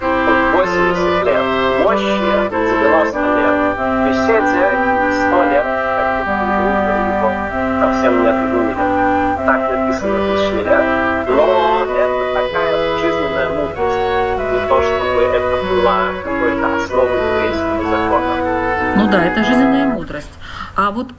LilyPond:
<<
  \new Staff \with { instrumentName = "flute" } { \time 4/4 \tempo 4 = 96 c''4. d''8 e''4 d''4 | c''4 d''4 e''4 g''4~ | g''8 f''8 e''4 d''2 | e''2 g''4 e''4 |
d''4 e''2 dis''4 | e''2 fis''4 e''4 | dis''4 cis''2 dis''4 | e''8 fis''2~ fis''8 e''4 | }
  \new Staff \with { instrumentName = "oboe" } { \time 4/4 g'4 a'8 b'8 c''4 b'4 | a'4 g'2.~ | g'1~ | g'1 |
b'4 g'4 c''4 b'4~ | b'2 cis''4 b'8 cis''8~ | cis''8 b'4. gis'8 ais'8 b'4~ | b'8 cis''8 b'8 a'4 gis'4. | }
  \new Staff \with { instrumentName = "clarinet" } { \time 4/4 e'4 f'4 g'4. f'8 | e'4 d'4 c'4 d'8 c'8 | d'4 c'4 b2 | c'2 d'4 c'4 |
g'4 e'4 fis'2 | gis'2 fis'2~ | fis'2 e'4 fis'4 | e'2 dis'4 b4 | }
  \new Staff \with { instrumentName = "bassoon" } { \time 4/4 c'4 f4 c4 g4 | a4 b4 c'4 b4~ | b4 c'4 g2 | c'2 b4 c'4 |
g4 c'4 a4 b4 | e2 ais4 gis8 ais8 | b4 fis4 cis'4 b8 a8 | gis8 a8 b4 b,4 e4 | }
>>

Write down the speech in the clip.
в 80 лет мощи, в 90 лет беседе и в 100 лет как будто уже умер его совсем нет в мире. Так написано в Мишне. Но это такая жизненная мудрость. Не то, чтобы это была какой-то основой еврейского закона. Ну да, это жизненная мудрость. А вот